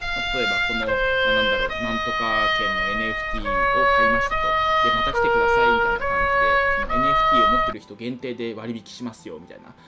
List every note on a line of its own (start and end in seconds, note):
0.00 0.86 F5
0.87 1.69 C5
1.69 3.41 D#5
3.44 4.29 C#5
4.29 5.13 D#5
5.13 5.99 A#4
6.00 6.85 C#5
6.88 7.73 D#5